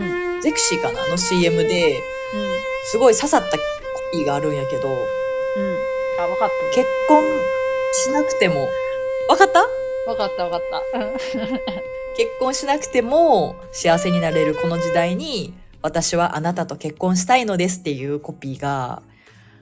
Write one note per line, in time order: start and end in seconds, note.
0.00 0.45 F4
0.47 0.94 A#4
0.94 1.18 C5
1.19 1.42 A#4
1.42 1.78 A4
1.79 1.89 A#4
1.89 3.32 C5
3.33 3.81 D5
3.82 13.82 C5
13.84 14.29 D5
14.29 14.52 C5
14.52 14.73 B4
14.73 15.20 C5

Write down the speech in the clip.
うん。ゼクシーかな？の CM でうん。すごい刺さったコピーがあるんやけどうん。あ分かった。結婚しなくても。わかった？分かった分かった。うん。結婚しなくても幸せになれるこの時代に私はあなたと結婚したいのですっていうコピーが